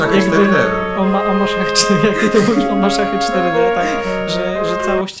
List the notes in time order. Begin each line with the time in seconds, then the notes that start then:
0.00 A3 E4 C#5
0.26 G#3
0.49 F#3 A4 D#5
0.99 G#3 G#4 C5
2.49 C#4 C#5 F5
3.30 C4
3.52 A#3 A#4
3.77 G#3
4.03 F#3 D#5
4.53 G#3 G#4 C5
4.79 F#4